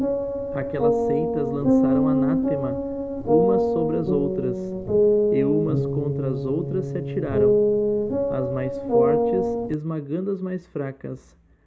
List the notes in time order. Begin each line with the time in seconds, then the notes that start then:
0.00 C#4
0.79 A#3
1.64 C4
2.43 C#4
3.27 A#3
4.05 F#3
4.87 G#3
5.68 C#3
7.31 G#3
8.09 C#4
8.89 A#3